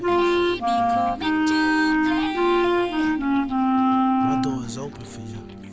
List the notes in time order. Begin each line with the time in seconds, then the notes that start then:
0.00 F4
0.58 A#3
1.20 D#4
2.33 F4
2.88 D#4
3.17 C#4
3.46 C4